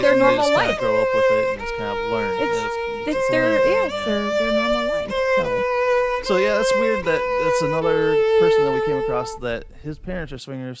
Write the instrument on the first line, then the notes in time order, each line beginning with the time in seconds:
violin
0.00 C5
0.41 D5
0.62 D#5
0.78 C5
1.59 A#4
3.11 C5
3.89 D5
5.09 C5
5.43 B4
6.24 C5
7.04 B4
7.81 A4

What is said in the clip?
their normal life. grow up with it and it's kind of learned. It's it's, it's, it's their yeah, it's their their normal life. So So yeah, that's weird. That that's another person that we came across that his parents are swingers,